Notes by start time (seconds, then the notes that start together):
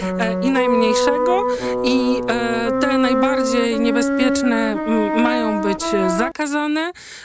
0.00 F#3
0.52 B3
1.58 B2
2.63 C4
3.69 C#4
4.73 D#4
5.79 E4